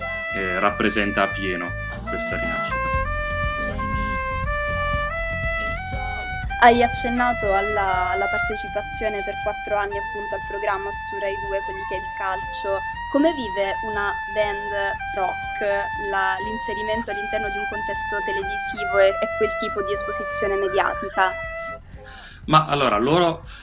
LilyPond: \new Staff \with { instrumentName = "trumpet" } { \time 4/4 \tempo 4 = 88 e''4 d''2 e''4 | c''8 d''4 c''4 d''4 e''8~ | e''8 fis''4 g''4 e''4 f''8~ | f''8 g''2 a''4.~ |
a''2. ais''4 | a''2 g''4 a''4 | ais''4 g''4 a''4 g''8 f''8 | e''4 d''2 e''4 | }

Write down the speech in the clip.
eh, rappresenta a pieno questa rinascita. Hai accennato alla, alla partecipazione per quattro anni appunto al programma su Rai 2, quelli che è il calcio. Come vive una band rock la- l'inserimento all'interno di un contesto televisivo e, e quel tipo di esposizione mediatica? Ma allora, loro